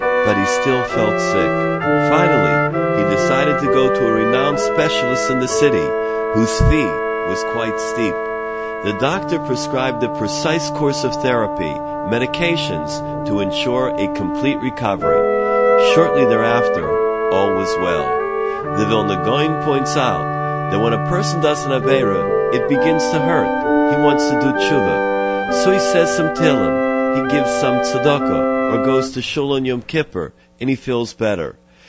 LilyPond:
<<
  \new Staff \with { instrumentName = "trumpet" } { \time 4/4 \tempo 4 = 66 d''4 e''4 f''4 e''4 | d''4 e''4 cis''2~ | cis''2 fis''2~ | fis''1~ |
fis''8 e''4 d''4 cis''4.~ | cis''8 d''2.~ d''8~ | d''4 g''4 fis''4 g''4~ | g''4 e''4 g''4 e''4 | }
  \new Staff \with { instrumentName = "horn" } { \time 4/4 b'4 cis''4 d''4 c''4 | b'2 a'2~ | a'1~ | a'1~ |
a'8 b'2 a'4.~ | a'1 | b'2 a'4 b'4 | d''4 c''4 d''4 c''4 | }
  \new Staff \with { instrumentName = "trombone" } { \time 4/4 fis'4 g'4 a'4 g'4~ | g'4 e'2.~ | e'2 d'2~ | d'1~ |
d'8 b2 e'4~ e'16 fis'16 | g'8 fis'2.~ fis'8 | g'4 d'2. | g'1 | }
  \new Staff \with { instrumentName = "tuba" } { \time 4/4 b4 f8 e8 d4 e8 f8 | g4 gis4 a2~ | a2 d2~ | d2~ d8 d'4.~ |
d'8 gis2 a4.~ | a8 d2.~ d8 | g8 a8 b8 c'8 d'4 g4 | b4 c'4 b4 c'4 | }
>>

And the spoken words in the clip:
but he still felt sick. Finally, he decided to go to a renowned specialist in the city whose fee was quite steep. The doctor prescribed a precise course of therapy, medications, to ensure a complete recovery. Shortly thereafter, all was well. The Vilna Gaon points out that when a person does an Avera, it begins to hurt. He wants to do tshuva. So he says some Tehillim, he gives some tzedakah, or goes to Shul on Yom Kippur, and he feels better.